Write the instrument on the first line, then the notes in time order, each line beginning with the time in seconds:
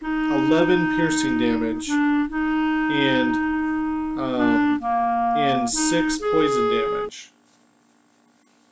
clarinet
0.01 D#4
1.85 D4
2.28 D#4
4.34 D4
4.79 A#3
5.72 D#4
6.19 G#4